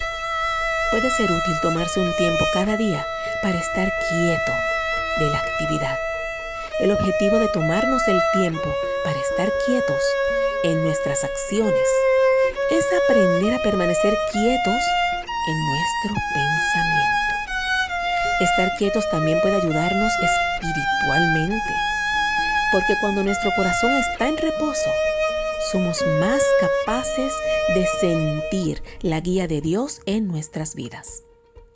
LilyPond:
\new Staff \with { instrumentName = "violin" } { \time 4/4 \tempo 4 = 67 e''2 dis''4 e''4~ | e''2.~ e''8 dis''8~ | dis''8 e''4 cis''2~ cis''8~ | cis''4 c''4 cis''4 dis''4 |
f''4 ais''4 gis''4. fis''8 | f''4 dis''4 f''4 g''4 | gis''2 f''4 dis''4~ | dis''4 cis''4 dis''2 | }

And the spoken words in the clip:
Puede ser útil tomarse un tiempo cada día para estar quieto de la actividad. El objetivo de tomarnos el tiempo para estar quietos en nuestras acciones es aprender a permanecer quietos en nuestro pensamiento. Estar quietos también puede ayudarnos espiritualmente, porque cuando nuestro corazón está en reposo, somos más capaces de sentir la guía de Dios en nuestras vidas.